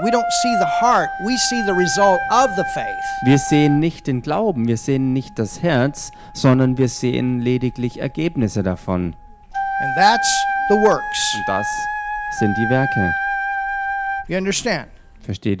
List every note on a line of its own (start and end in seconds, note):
0.00 0.95 F5
0.97 3.81 G5
3.81 9.52 G#5
9.52 10.95 G5
10.95 12.36 G#5
12.36 14.26 G5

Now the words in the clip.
We don't see the heart. We see the result of the faith. wir sehen nicht den Glauben, wir sehen nicht das Herz, sondern wir sehen lediglich Ergebnisse davon. And that's the works. Und das sind die Werke. You understand? Versteht